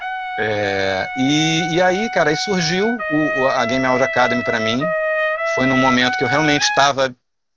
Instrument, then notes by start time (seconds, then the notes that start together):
trumpet
0.00 F#5
2.98 D#5
3.57 E5
4.80 D#5
5.37 E5
6.00 F#5
6.58 G#5